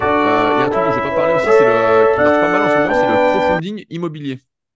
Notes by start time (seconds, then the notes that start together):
0.00 D4 F#4 A4 D5
0.70 C#4 E4 E5
1.11 B4
1.44 A3 A4 C#5
2.16 D4 D5 F#5
2.88 B3 D4 B4 G5